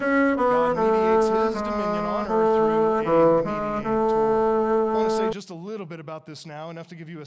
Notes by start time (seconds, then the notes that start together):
0.00 C#4
0.36 B3
0.75 A3
1.53 G#3
2.28 A3
3.04 E3
3.44 G#3
3.83 A3